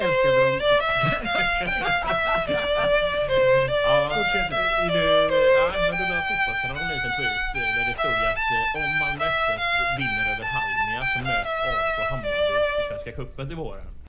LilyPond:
\new Staff \with { instrumentName = "violin" } { \time 4/4 \tempo 4 = 147 c''4. d''8 e''4 f''4 | g''8 f''8 e''4 d''2 | c''4 d''4 f''4 e''4 | d''4 c''4 d''8 g''4.~ |
g''8 fis''2 g''4 e''8~ | e''8 a''4 g''4 e''4 f''8~ | f''8 g''4 a''4. g''8 f''8 | e''2 d''2 | }